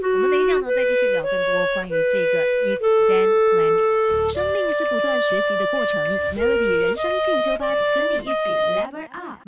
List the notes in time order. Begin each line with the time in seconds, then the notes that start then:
0.00 F#4
0.65 B4
1.23 C#5
1.89 B4
2.80 A4
4.34 D5
6.36 A#4
6.96 D#5
7.59 D5
8.25 D#5